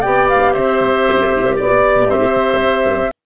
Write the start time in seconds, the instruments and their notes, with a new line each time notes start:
0.00 bassoon B3, clarinet G4, oboe D5, flute G5
0.29 flute F5
0.53 bassoon C4, oboe C5, flute E5
1.55 bassoon B3, oboe D5, flute D5
2.07 bassoon C4, oboe C5, flute E5